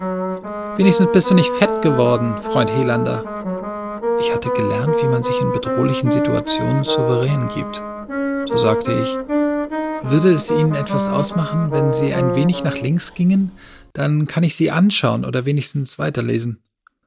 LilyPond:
\new Staff \with { instrumentName = "bassoon" } { \time 4/4 \tempo 4 = 149 fis4 gis4 ais4 b4 | a4 gis4 a2 | gis8 fis8 gis4 ais4 b4 | ais4 b4 c'4 d'4 |
dis'4 dis4 gis2 | cis'4 ais4 c'4 d'4 | dis'4 gis4 ais8 gis8 g4 | gis4 dis4 f4 cis4 | }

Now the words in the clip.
Wenigstens bist du nicht fett geworden, Freund Helander. Ich hatte gelernt, wie man sich in bedrohlichen Situationen souverän gibt. So sagte ich, würde es Ihnen etwas ausmachen, wenn Sie ein wenig nach links gingen? Dann kann ich Sie anschauen oder wenigstens weiterlesen.